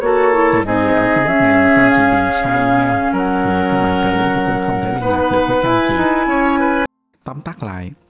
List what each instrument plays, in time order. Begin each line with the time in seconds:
0.00 bassoon A#3, clarinet F#4, oboe A4, flute C#5
0.32 clarinet E4
0.64 bassoon C4, clarinet D#4, oboe G#4, flute D#5
1.26 bassoon C#4, clarinet C#4, flute E5
1.89 flute F5
2.50 bassoon C#3
3.12 bassoon F#3, oboe A#4, flute F#5
5.00 bassoon B3, clarinet D#4, oboe B4
5.61 bassoon E4, clarinet E4, flute G#5
5.96 bassoon D#4
6.26 bassoon C#4, oboe C#5
6.59 oboe B4